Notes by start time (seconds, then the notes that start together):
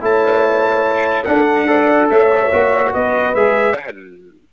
0.00 A3 E4 C#5 A5
1.24 D4 A4 F#5
1.67 A4 D5
2.09 A3 C#5 E5
2.51 A#3 F#4
2.91 B3 B4 D#5
3.34 G#3 G#4 E5